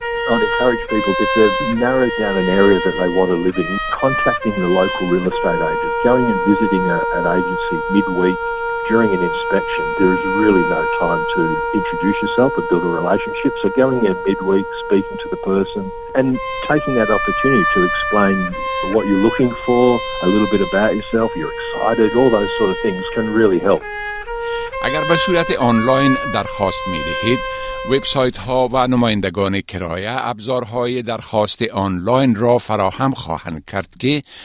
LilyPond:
\new Staff \with { instrumentName = "oboe" } { \time 4/4 \tempo 4 = 68 ais'4 c''4 ais'2 | dis''8 d''8 c''4 ais'2~ | ais'1~ | ais'1~ |
ais'2~ ais'8 c''8 d''4~ | d''4 c''8 b'8 c''2 | ais'2. gis'8 ais'8 | c''4 cis''4 c''2 | }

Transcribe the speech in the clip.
I'd encourage people, if they've narrowed down an area that they want to live in, contacting the local real estate agents, going and visiting a, an agency midweek during an inspection, there is really no time to introduce yourself and build a relationship. So going there midweek, speaking to the person, and taking that opportunity to explain what you're looking for, a little bit about yourself, you're excited, all those sort of things can really help. اگر به صورت آنلاین درخواست می دهید، وبسایت ها و نمایندگان کرایه ابزارهای درخواست آنلاین را فراهم خواهند کرد که